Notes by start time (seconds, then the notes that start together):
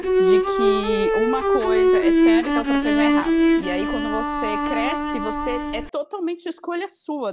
0.03 F#4
0.43 G4
0.83 A4
1.41 G4
1.62 F#4
2.02 E4
2.45 D4
2.64 C#4
2.82 D4
3.24 E4
3.62 D4